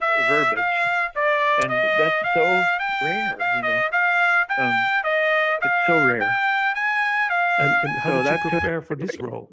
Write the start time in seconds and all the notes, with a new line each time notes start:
0.00 E5
0.56 F5
1.15 D5
1.68 D#5
2.23 F5
2.79 G5
3.39 F5
3.62 D#5
3.92 F5
4.49 G5
5.03 D#5
5.60 F5
6.19 G5
6.74 G#5
7.29 F5
7.85 G#5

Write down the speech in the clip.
verbiage, and that's so rare. You know, um, it's so rare. And and how So did you prepare for this role?